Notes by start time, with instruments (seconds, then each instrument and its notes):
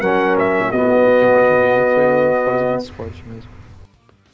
0.00 tuba F#3, trombone C#4, horn A#4, trumpet F#5
0.38 trumpet E5
0.70 tuba B3, trombone B3, horn F#4, trumpet D#5